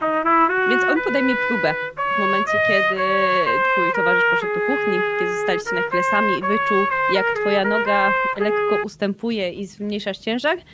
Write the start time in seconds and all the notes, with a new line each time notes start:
0.01 D#4
0.25 E4
0.49 F#4
0.95 B4
1.97 C#5
2.46 D#5
2.96 C#5
3.45 C5
3.93 A#4
4.41 G#4
5.65 A#4
5.91 C5
6.41 C#5
6.90 C5
7.14 A#4
7.35 G#4
7.63 A#4
7.85 C5
8.39 G#4